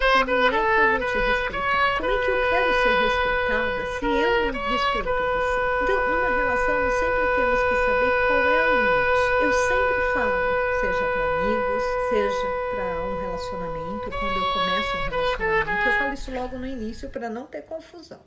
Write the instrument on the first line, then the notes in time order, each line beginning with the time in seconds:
oboe
0.00 C5
0.27 B4
0.51 A4
0.99 B4
1.52 C#5
2.02 B4
4.02 A#4
4.53 C#5
5.05 B4
14.10 C#5
15.11 B4
15.39 A4
15.66 G#4